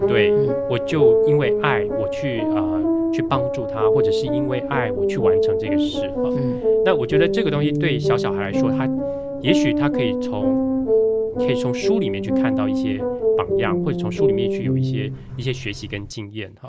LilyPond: \new Staff \with { instrumentName = "tuba" } { \time 4/4 \tempo 4 = 127 gis4 cis'4 a4 gis4 | cis'4 dis'4 e'4 cis'4 | a4 d'8 cis'8 b8 g8 a4 | d'8 cis'8 b4 a4 g4 |
d4 g4 c'4 cis'4 | d'4 b4 c'4 a4 | b4 g4 c'4. b8 | a8 g8 f4 g4 c4 | }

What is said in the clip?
对，嗯。我就因为爱，我去呃去帮助他，或者是因为爱，我去完成这个事哈。嗯那我觉得这个东西对小小孩来说，他也许他可以从可以从书里面去看到一些榜样，或者从书里面去有一些一些学习跟经验哈。